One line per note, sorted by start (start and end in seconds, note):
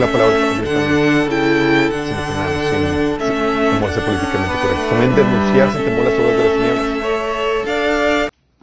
0.00 0.63 A3
0.00 0.61 C#4
0.00 4.47 A4
0.00 0.61 E5
0.64 1.26 D3
0.64 1.28 D4
0.64 1.29 F#5
1.26 1.90 C#3
1.26 1.93 E4
1.26 1.90 G5
1.90 3.18 D3
1.90 3.19 D4
1.90 3.18 F#5
3.19 3.82 A3
3.19 3.81 C#4
3.19 3.82 E5
3.81 5.72 D4
3.81 4.15 D4
3.81 5.09 F#5
4.15 4.46 C#4
4.46 4.76 B3
4.46 5.75 B4
4.76 5.07 A3
5.10 5.72 G3
5.10 7.65 E5
5.72 7.64 A3
5.72 7.02 C#4
5.72 7.01 A4
7.01 8.29 A4
7.01 7.65 C#5
7.65 8.28 D4
7.65 8.29 D5
7.65 8.29 F5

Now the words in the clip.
la palabra abiertamente, sin frenarnos, sin temor a ser políticamente correctos. También denunciar sin temor las obras de las tinieblas.